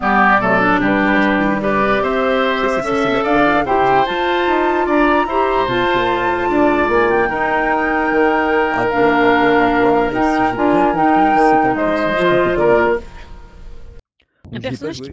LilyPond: <<
  \new Staff \with { instrumentName = "flute" } { \time 4/4 \tempo 4 = 148 d''2 b'2 | d''4 e''2. | f''4 g''4 a''2 | ais''2 a''2~ |
a''4 gis''8 g''2~ g''8~ | g''2 f''2~ | f''4 g''4 gis''4 g''4~ | g''4 dis''2 d''4 | }
  \new Staff \with { instrumentName = "oboe" } { \time 4/4 g'4 a'4 g'2 | b'4 c''2 e''4 | d''4 c''2. | d''4 c''2. |
d''2 ais'2~ | ais'1~ | ais'1~ | ais'4 c''2 ais'4 | }
  \new Staff \with { instrumentName = "clarinet" } { \time 4/4 b4 a8 d'2~ d'8 | g'2. a'4~ | a'4 g'4 f'2~ | f'4 g'4 f'2~ |
f'2 dis'2~ | dis'2 d'2~ | d'4 dis'4 f'4 dis'4~ | dis'2 f'2 | }
  \new Staff \with { instrumentName = "bassoon" } { \time 4/4 g4 fis4 g2~ | g4 c'2 cis'4 | d'4 e'4 f'4 dis'4 | d'4 e'4 f'2 |
d'4 ais4 dis'2 | dis2 ais2~ | ais4 dis'4 d'4 dis'4 | dis4 gis4 f4 ais4 | }
>>